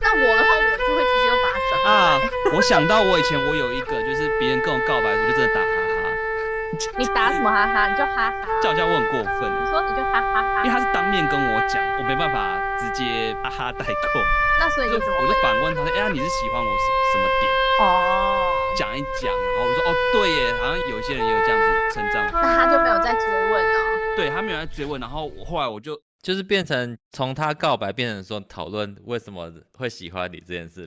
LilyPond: \new Staff \with { instrumentName = "oboe" } { \time 4/4 \tempo 4 = 78 a'4 b'4 c''4 b'4~ | b'4 a'2.~ | a'4 g'2 a'4 | g'1~ |
g'2 d''4. c''8~ | c''8 b'8 c''2.~ | c''4 b'2~ b'8 a'8~ | a'8 gis'8 e'4 a'2 | }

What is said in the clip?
那我的话，我就会直接把它转过来。啊，我想到我以前我有一个，就是别人跟我告白，我就真的打哈哈。你打什么哈哈？你就哈哈，叫叫我很过分哎！你说你就哈哈哈，因为他是当面跟我讲，我没办法直接哈哈带过。那所以你怎么？我就反问他说：“哎呀，你是喜欢我什什么点？”哦，讲一讲，然后我就说：“哦，对耶，好像有些人也有这样子称赞我。”那他就没有再追问呢？对，他没有再追问，然后我后来我就就是变成从他告白变成说讨论为什么会喜欢你这件事。